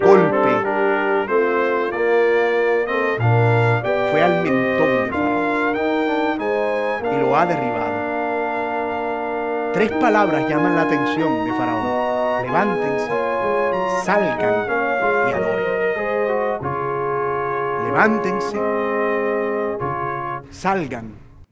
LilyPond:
<<
  \new Staff \with { instrumentName = "trumpet" } { \time 4/4 \tempo 4 = 94 g'8 a'8 ais'4 c''4 d''4~ | d''8 dis''8 f''4 g''4 dis''4 | f''4 g''4 gis''4 f''4~ | f''2.~ f''8 g''8~ |
g''8 gis''4 ais''2 gis''8~ | gis''4. ais''8 gis''8 fis''8 f''4 | dis''2 cis''2~ | cis''4 dis''2 cis''4 | }
  \new Staff \with { instrumentName = "horn" } { \time 4/4 d'4 g'4 f'2~ | f'8 a'8 ais'4 d''4 c''4 | ais'2 c''4 ais'4~ | ais'1~ |
ais'2~ ais'8 dis''4 gis'8~ | gis'8 cis''4. dis''4 cis''4~ | cis''8 c''16 ais'16 c''4 gis'2~ | gis'1 | }
  \new Staff \with { instrumentName = "trombone" } { \time 4/4 ais8 c'8 d'4 c'4 ais4~ | ais8 c'8 d'4 g'2 | f'4 dis'8 d'8 dis'4 d'4~ | d'2.~ d'8 dis'8~ |
dis'8 f'4 dis'8 fis'4. f'8 | dis'8 f'4. dis'4 cis'8 f'8 | ais'4 gis'8 fis'8 f'2~ | f'4 c'2 f'4 | }
  \new Staff \with { instrumentName = "tuba" } { \time 4/4 g2 a4 ais4~ | ais4 ais,4 b4 c'4 | d'4 dis'4 gis4 ais4~ | ais2.~ ais8 dis'8~ |
dis'8 d'4 dis'4 b4.~ | b8 ais8 gis8 fis4 gis8 ais8 gis8 | fis4 gis4 cis2 | cis'4 gis2 cis4 | }
>>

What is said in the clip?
golpe fue al mentón de Faraón y lo ha derribado. Tres palabras llaman la atención de Faraón. Levántense, salgan y adoren. Levántense, salgan